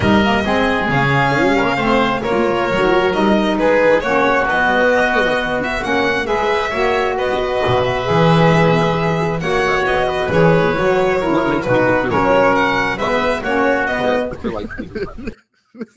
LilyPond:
<<
  \new Staff \with { instrumentName = "violin" } { \time 4/4 \tempo 4 = 134 dis''2 f''2~ | f''4 cis''2 dis''4 | b'4 cis''4 dis''2~ | dis''8 e''8 fis''4 e''2 |
dis''4. e''2~ e''8~ | e''4 fis''4 dis''4 cis''4~ | cis''2 b'4 cis''4 | fis''4 e''4 cis''4 dis''4 | }
  \new Staff \with { instrumentName = "oboe" } { \time 4/4 ais'4 gis'2~ gis'8 ais'8 | c''4 ais'2. | gis'4 fis'2.~ | fis'2 b'4 cis''4 |
b'1~ | b'4 cis''4. b'4.~ | b'4 ais'4 fis'4 ais'4~ | ais'4 b'4 fis'2 | }
  \new Staff \with { instrumentName = "saxophone" } { \time 4/4 dis'8 ais8 c'4 cis'2 | c'4 f'4 fis'4 dis'4~ | dis'4 cis'4 b2~ | b4 cis'4 gis'4 fis'4~ |
fis'2 gis'2~ | gis'4 fis'2 gis'4 | fis'4 e'4 dis'4 cis'4~ | cis'4 b4 cis'4 b4 | }
  \new Staff \with { instrumentName = "double bass" } { \time 4/4 g4 gis4 cis4 cis'4 | a4 ais4 fis4 g4 | gis4 ais4 b2~ | b4 ais4 gis4 ais4 |
b4 b,4 e2~ | e4 ais4 b4 e4 | fis2 b,4 fis4~ | fis4 gis4 ais4 b4 | }
>>